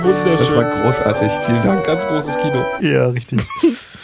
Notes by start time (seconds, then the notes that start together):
0.00 D3 F#4 A4 D5
0.57 D4 A4 D5 F#5
0.87 C#4
1.13 B3 D4 G5
1.43 E4
1.68 A#3 F#4 C#5 F#5
1.96 E4
2.24 B3 D4 B4 G5
2.52 C#4 E4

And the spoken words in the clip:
Wunderschön. Das war großartig. Vielen Dank. ganz großes Kino. Ja, richtig.